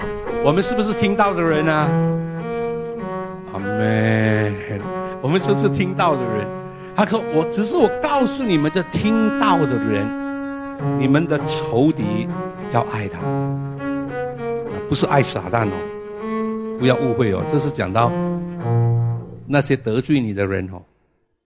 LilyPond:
\new Staff \with { instrumentName = "double bass" } { \time 4/4 \tempo 4 = 100 gis8 ais8 b8 ais8 gis8 fis8 e4 | ais4 fis4 b4 gis4 | fis4 cis4 fis2 | ais4 b8 cis'8 dis'4 cis'4~ |
cis'2 cis4 dis4 | f8 fis8 gis4 cis4 cis'8 b8 | ais8 gis8 fis4 gis4 a4 | ais4 dis4 f4 ais,4 | }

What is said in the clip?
我们是不是听到的人啊？阿门！我们是不是听到的人？他说：“我只是我告诉你们这听到的人，你们的仇敌要爱他，那不是爱撒旦哦，不要误会哦，这是讲到那些得罪你的人哦，